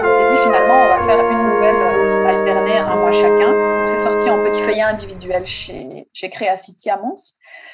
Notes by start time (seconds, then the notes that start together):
0.00 A3 F4 C5 F5
0.49 D#5
0.96 A#3 A#4 C#5
1.43 G#3
1.91 G3 D#4
2.87 G#3 G#4 C5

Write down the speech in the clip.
On s'est dit finalement, on va faire une nouvelle euh, alternée un mois chacun. Donc, c'est sorti en petit feuillet individuel chez, chez City à Mons.